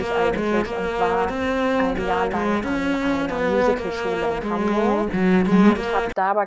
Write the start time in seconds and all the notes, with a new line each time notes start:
0.00 A#3
0.36 G#3
0.65 A#3
1.29 C4
1.98 A#3
2.32 G#3
2.63 C#4
3.29 B3
3.77 A#3
4.42 G#3
5.12 F#3
5.45 G#3
5.76 A#3